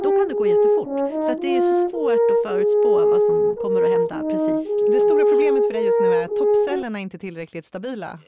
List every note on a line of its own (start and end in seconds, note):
0.00 0.27 G4
0.29 0.83 G#4
0.84 1.09 C#4
1.09 1.37 D#4
1.37 1.91 F4
1.93 2.46 A#4
2.46 3.55 G#4
3.56 4.11 A#4
4.11 4.65 D#4
4.65 5.71 G#4
5.71 6.26 A#4
6.27 6.68 G#4
6.68 6.82 F#4